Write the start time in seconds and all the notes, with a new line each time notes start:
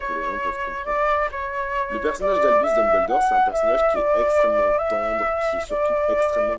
0.00 C#5
0.85 D5
1.31 C#5
2.20 D5
2.63 E5
3.07 F#5
3.51 E5
3.95 D5
4.78 E5
5.69 D5